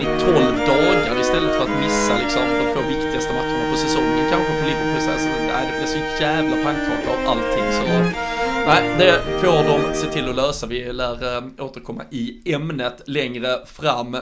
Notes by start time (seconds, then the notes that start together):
0.00 D#3 A#3 F#4 D#5
0.52 A#3 D4 A#4 F5
0.79 G#4
1.09 B3 D#4 F#4 D#5
1.39 A#3
1.65 G#3 B4 F5
2.19 A#3 D4 A#4
2.76 D#3 D#4 G5
5.94 D#4
6.73 D4
7.04 C4 C5
7.32 A#3
7.57 G#3 F5
7.85 F3 G#4 G5
8.03 G#5
8.11 A#3 A#4 F5
8.42 C4
8.64 A#2 D4
8.95 G#4
9.10 D#5
9.24 D#3 A#3 G4